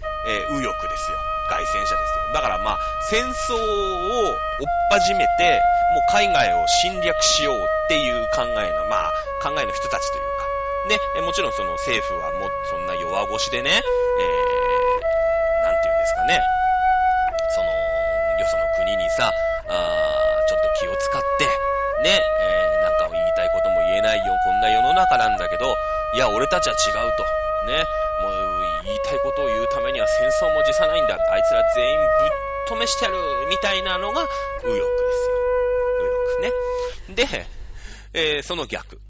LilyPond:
\new Staff \with { instrumentName = "flute" } { \time 4/4 \tempo 4 = 52 dis''1 | f''2 dis''2 | cis''1 | b'4 e''4 fis''4 e''4~ |
e''4 dis''4 cis''4 dis''4 | e''4 fis''4 dis''2~ | dis''4 cis''4 dis''4 e''8 dis''8 | cis''2 b'2 | }